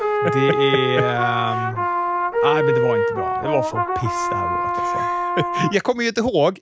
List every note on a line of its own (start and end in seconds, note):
0.00 1.14 G#4
1.17 1.74 F#4
1.75 2.32 F4
2.32 3.15 A#4
3.15 3.43 F#4
3.43 3.72 D#4
3.75 3.87 F4
3.87 4.02 F#4
4.04 5.75 F4